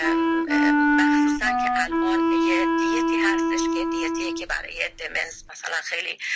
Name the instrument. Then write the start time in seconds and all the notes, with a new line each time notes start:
clarinet
0.00 E4
0.46 D4
1.40 B3
1.87 E4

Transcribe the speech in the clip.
مخصوصا که الان یه دیتی هستش که دیتیه که برای دمنس مثلا خیلی